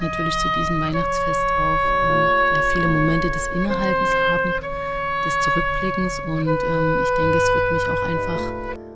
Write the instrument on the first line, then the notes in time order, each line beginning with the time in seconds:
oboe
0.00 D#5
0.92 C#5
3.68 C5
4.62 C#5
6.45 B4